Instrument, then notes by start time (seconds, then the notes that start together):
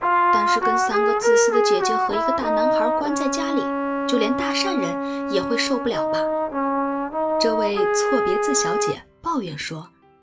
trombone
0.02 F4
0.61 F#4
0.91 G#4
1.21 A#4
1.52 G#4
1.80 F#4
2.12 E4
2.43 D#4
3.04 C#4
5.91 D#4
6.51 C#4
7.11 D#4
7.75 G#4